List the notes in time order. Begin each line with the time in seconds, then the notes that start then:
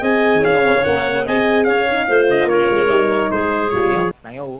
0.00 C4 G#4 D#5 G#5
0.41 C#4 C#5 F5
0.63 C4
0.75 C#4
0.82 A#3 A#4 F#5
1.25 C4 G#4 D#5 G#5
1.64 C#4 C#5 F5
1.90 D#4
2.06 A3 F4 C5
2.30 D#5
2.44 A#3 A#4 C#5
2.70 G#3
2.87 G3 D#4
3.31 G#3 G#4 C5
3.69 G3 F4 C#5
3.92 F3